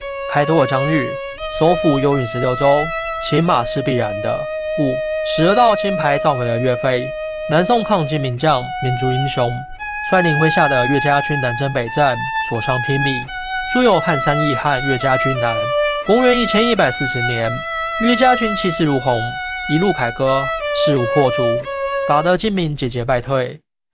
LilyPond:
\new Staff \with { instrumentName = "violin" } { \time 4/4 \tempo 4 = 86 cis''2 dis''4 e''4~ | e''4 dis''2.~ | dis''1 | fis''2 gis''2~ |
gis''4 a''4 gis''4 fis''4 | e''4 fis''8 e''8 d''4 e''4 | fis''4 e''2 fis''4~ | fis''4 e''8 d''8 cis''8 d''8 cis''4 | }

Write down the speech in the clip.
开拓疆域，收复幽云十六州，起码是必然的。五十二道金牌召回了岳飞，南宋抗金名将、民族英雄，率领麾下的岳家军南征北战，所向披靡。素有“汉三义汉，岳家军南”。公元一千一百四十年，岳家军气势如虹，一路凯歌，势如破竹，打得金兵节节败退。